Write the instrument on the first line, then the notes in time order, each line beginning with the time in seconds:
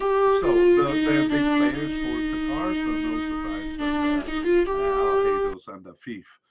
viola
0.00 G4
0.42 F4
0.87 D#4
1.29 D4
1.73 D#4
3.78 D4
4.27 D#4
4.44 F4
4.66 G4